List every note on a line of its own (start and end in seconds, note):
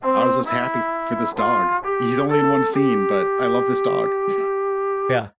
0.02 0.45 C4
0.45 1.36 E4
1.37 1.82 F4
1.83 2.29 G4
2.29 2.73 A4
2.73 5.22 G4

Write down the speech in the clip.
I was just happy for this dog. He's only in one scene, but I love this dog. Yeah.